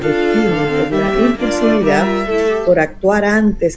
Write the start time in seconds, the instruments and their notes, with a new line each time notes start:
0.00 cello D4, viola F4, violin A4 F5
0.47 cello D3, viola D4
0.67 viola C4
0.90 cello G3, viola A#3, violin G4 E5
1.12 cello A3, viola C4
1.35 cello A#3, viola D4, violin F4 D5
1.59 cello A3
1.80 cello G3, viola G4, violin A#4 E5
2.02 viola F4
2.26 cello A3, viola E4, violin A4
2.48 viola G4